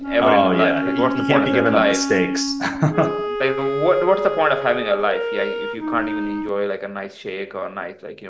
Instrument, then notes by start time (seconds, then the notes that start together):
clarinet
0.00 C#4
2.90 G#4
5.05 A#4
5.77 D#4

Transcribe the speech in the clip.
ever in Oh your life? Like You, what's you the can't point be of giving up life? steaks. Like what what's the point of having a life? Yeah, if you can't even enjoy like a nice shake or a nice like you